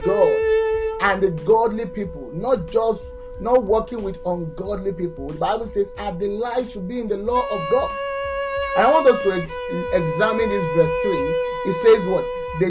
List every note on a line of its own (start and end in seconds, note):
0.00 1.03 A4
1.03 7.35 B4
7.35 9.45 C#5
9.48 12.62 B4